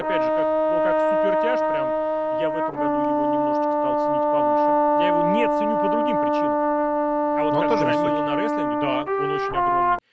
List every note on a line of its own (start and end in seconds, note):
0.00 2.73 D#4
2.74 9.06 D4
9.06 9.51 G4
9.53 9.98 F4